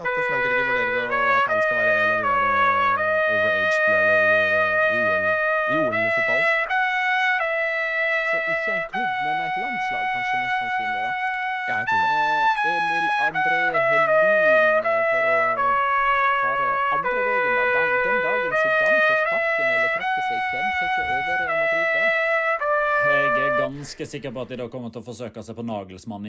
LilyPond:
\new Staff \with { instrumentName = "trumpet" } { \time 4/4 \tempo 4 = 81 b'4. cis''8 dis''4 cis''4 | dis''1 | e''4 fis''4 e''2 | fis''1 |
a''4 gis''4 fis''8 e''8 dis''4 | e''4 cis''2 b'4~ | b'4 dis''4 e''4 fis''4~ | fis''4 e''4. d''4. | }